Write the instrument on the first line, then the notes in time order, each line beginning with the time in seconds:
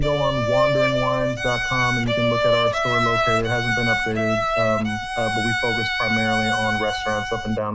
violin
0.02 D5
1.36 F#5
2.07 D5
2.73 E5
3.44 F#5
4.15 E5
4.84 F#5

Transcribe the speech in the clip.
go on wanderingwines.com and you can look at our store locator. It hasn't been updated, um, uh, but we focus primarily on restaurants up and down